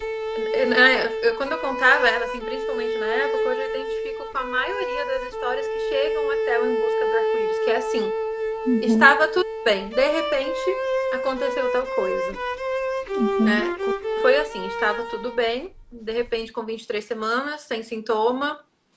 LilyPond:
\new Staff \with { instrumentName = "violin" } { \time 4/4 \tempo 4 = 124 a'2. b'4~ | b'4 a'2.~ | a'4 b'2 a'4~ | a'1~ |
a'1~ | a'8 d''4 c''2 b'8~ | b'8 c''4 b'8 c''4 g'4 | f'8 g'8 a'4 ais'2 | }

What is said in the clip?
eu, quando eu contava ela, assim, principalmente na época, hoje eu identifico com a maioria das histórias que chegam até o Em Busca do Arco-Íris, que é assim, uhum. estava tudo bem, de repente aconteceu tal coisa. Uhum. Né? Foi assim, estava tudo bem, de repente com 23 semanas, sem sintoma,